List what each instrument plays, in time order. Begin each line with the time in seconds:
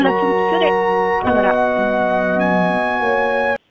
0.00 tuba F#3, trombone F#4, horn A#4, trumpet A#5
1.21 tuba B3, horn D#5, trumpet F#5
2.39 trumpet G#5
3.00 tuba A#3, horn C#5